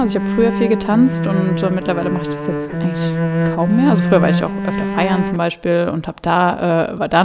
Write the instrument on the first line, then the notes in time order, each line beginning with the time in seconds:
cello
0.00 G3
0.90 E3
1.79 D3
2.72 E3
3.58 F3
4.45 G3